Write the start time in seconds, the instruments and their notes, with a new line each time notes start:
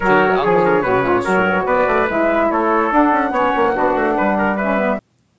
0.00 bassoon F#3, saxophone F#4, trumpet A#4, flute C#5
0.41 bassoon F3, saxophone G#4, trumpet G#4
0.65 trumpet A#4
0.81 bassoon C#3, saxophone F#4, trumpet B4
1.03 saxophone F4
1.23 bassoon F#3, saxophone F#4, trumpet A#4
1.65 bassoon B3, trumpet B4, flute D5
1.87 bassoon A3
2.08 bassoon G#3, saxophone E4, flute E5
2.50 bassoon A3, trumpet A4, flute C#5
2.90 saxophone D4, bassoon D4, flute F#5
3.12 bassoon C#4
3.30 bassoon B3, saxophone C#4, trumpet C#5
3.56 bassoon A#3
3.73 bassoon B3, saxophone D4, trumpet F#4
3.95 bassoon A3
4.16 bassoon G3, trumpet B4
4.38 trumpet A#4
4.56 saxophone C#4, trumpet B4, flute E5
4.77 saxophone B3